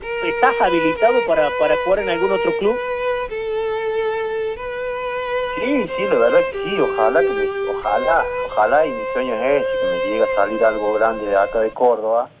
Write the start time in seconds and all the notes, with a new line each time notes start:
0.01 A#4
0.63 B4
0.95 A#4
1.29 B4
1.97 A#4
2.63 B4
3.29 A4
4.56 B4
5.87 C5
6.52 G4
7.83 C5
8.17 B4
8.49 C5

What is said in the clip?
¿Estás habilitado para, para jugar en algún otro club? Sí, sí, la verdad que sí, ojalá que me, ojalá, ojalá y mi sueño es ese, que me llegue a salir algo grande de acá de Córdoba.